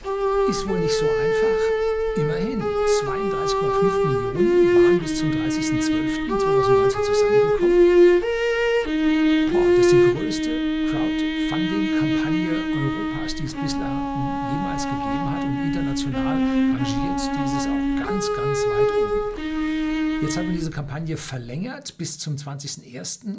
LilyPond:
\new Staff \with { instrumentName = "viola" } { \time 4/4 \tempo 4 = 93 g'4 a'2. | gis'8. g'2 f'4 dis'16~ | dis'4.~ dis'16 g'4 gis'4 f'16~ | f'8. ais'4 dis'4 f'4 dis'16~ |
dis'1~ | dis'4 cis'2.~ | cis'4 c'4 cis'2 | gis'2 dis'2 | }